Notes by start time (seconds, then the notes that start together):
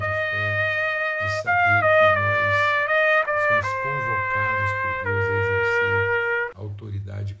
0.00 D#5
1.46 F5
1.81 D#5
2.15 D5
2.87 D#5
3.26 D5
3.63 C5
5.04 A#4